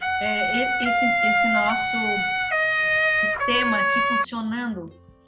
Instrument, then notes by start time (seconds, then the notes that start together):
trumpet
0.01 F#5
0.85 F5
1.69 F#5
2.51 D#5
3.39 C#5